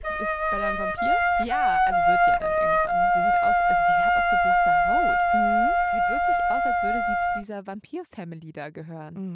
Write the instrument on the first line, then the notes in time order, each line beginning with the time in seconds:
flute
0.03 D#5
0.96 F5
1.48 F#5
1.91 F5
2.39 D#5
2.86 F5